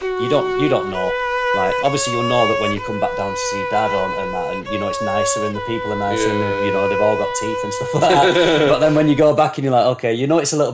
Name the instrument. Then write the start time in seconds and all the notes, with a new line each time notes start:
violin
0.01 F#4
0.93 B4
1.83 C#5
2.77 B4
4.64 C#5
5.53 B4